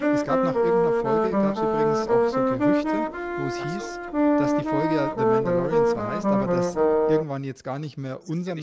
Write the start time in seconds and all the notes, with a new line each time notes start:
0.00 D4
0.27 C4
0.53 A#3
1.03 A3
1.31 G3
1.54 A3
2.07 A#3
2.31 C4
2.58 D4
2.84 D#4
3.12 F4
4.12 D4
4.64 D#4
5.15 A3
5.44 F3
5.69 A#3
5.96 G#3
6.22 G3
6.45 F3
6.74 D#3